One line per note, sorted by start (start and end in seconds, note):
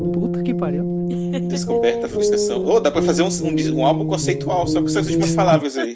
0.00 1.67 F3
1.67 2.09 A#3
2.13 2.52 G#3
2.52 2.94 F#3
2.95 3.38 F3
3.38 4.21 D#3
4.21 4.63 C#3
4.63 5.06 D#3
5.08 5.50 E3